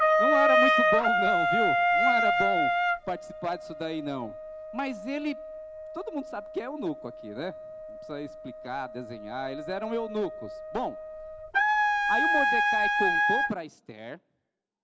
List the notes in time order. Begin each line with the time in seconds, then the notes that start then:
0.00 D#5
1.03 F5
2.98 D#5
11.54 G#5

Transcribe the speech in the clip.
Não era muito bom, não, viu? Não era bom participar disso daí, não. Mas ele, todo mundo sabe que é eunuco aqui, né? Não precisa explicar, desenhar, eles eram eunucos. Bom, aí o Mordecai contou para Esther,